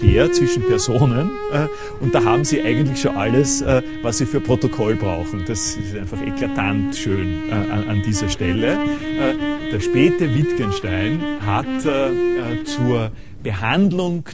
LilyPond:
\new Staff \with { instrumentName = "viola" } { \time 4/4 \tempo 4 = 147 f'4. fis'8 gis'2~ | gis'4 f'4 dis'4 cis'4~ | cis'4 dis'2.~ | dis'2. cis'4~ |
cis'4 dis'2. | d'8 c'8 d'4 dis'4 d'8 dis'8 | f'4 dis'8 f'8 g'8 dis'4 d'8 | dis'8 c'8 d'16 dis'16 f'4 dis'8 d'4 | }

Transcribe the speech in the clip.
Her zwischen Personen und da haben Sie eigentlich schon alles, was Sie für Protokoll brauchen. Das ist einfach eklatant schön an, an dieser Stelle. der späte Wittgenstein hat zur Behandlung